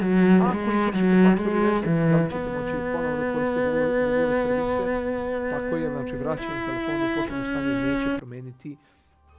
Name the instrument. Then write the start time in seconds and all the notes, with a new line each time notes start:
cello
0.00 F#3
0.52 G#3
0.93 F#3
1.37 G#3
1.85 E3
2.30 B3
6.37 E4
7.29 C#4